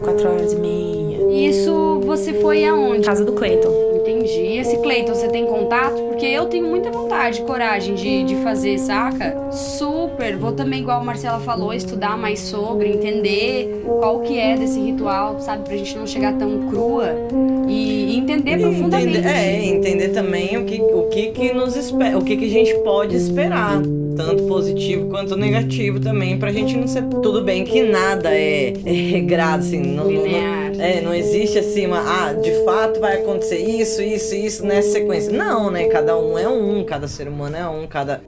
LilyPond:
\new Staff \with { instrumentName = "tuba" } { \time 4/4 \tempo 4 = 52 gis4 g4 gis4 a4 | ais2. c'4 | cis'4 cis4 fis4 gis4 | ais8 c'8 cis'4 c'8 ais8 c'4 |
f4 g4 a8 b8 c'8 a8 | f8 d8 g4 c4 c'8 b8 | a8 g8 f4 g4 gis4 | a2 gis4 a4 | }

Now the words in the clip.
4 horas e meia. E isso você foi aonde? Casa do Clayton. Entendi. E esse Cleiton, você tem contato? Porque eu tenho muita vontade, coragem de, de fazer, saca? Super. Vou também, igual a Marcela falou, estudar mais sobre, entender qual que é desse ritual, sabe? Pra gente não chegar tão crua. E, entender profundamente. Entender, é, entender também o que, o que que nos espera, o que que a gente pode esperar, tanto positivo quanto negativo também, pra gente não ser... Tudo bem que nada é, é regrado, assim, não, não- não- Linear. é, não existe assim uma, ah, de fato vai acontecer isso, isso, isso nessa sequência. Não, né, cada um é um, cada ser humano é um, cada